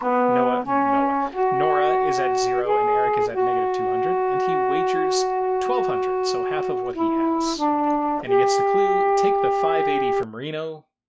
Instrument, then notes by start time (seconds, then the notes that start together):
saxophone
0.01 B3
0.64 C#4
1.32 F#4
2.63 G#4
3.30 F#4
6.93 E4
7.56 D4
8.26 G4